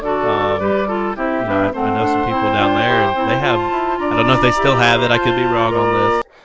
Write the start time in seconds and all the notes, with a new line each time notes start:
0.00 D3 F#4 A4 D5
0.58 G3 G4 B4
0.87 F4 A4
1.15 C4 E4 G4 E5
1.45 B3 D4
1.72 A3 C4 C5 F#5
1.98 D4
2.28 C4 E4 G5
2.56 D4 F4
2.85 E4 G4
3.14 C4 E4
3.40 F4 A5
3.71 E4
3.98 D4 D5 A#5
4.55 E4 G4
4.82 C5
5.10 F4 A5
5.65 A#3 D5 A#5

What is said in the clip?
Um, you know, I, I know some people down there, and they have. I don't know if they still have it. I could be wrong on this.